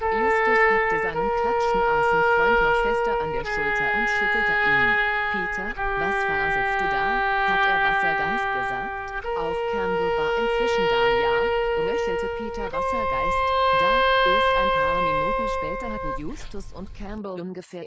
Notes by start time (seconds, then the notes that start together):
0.00 A4
1.13 A#4
3.44 G#4
5.76 G4
9.24 A#4
12.72 C5